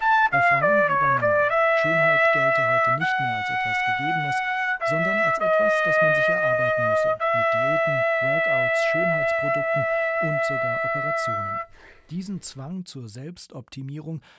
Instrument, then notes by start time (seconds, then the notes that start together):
trumpet
0.00 A5
0.32 F5
0.61 D5
0.88 C#5
1.21 D5
1.50 E5
2.99 F#5
4.80 E5
5.39 D#5
7.19 E5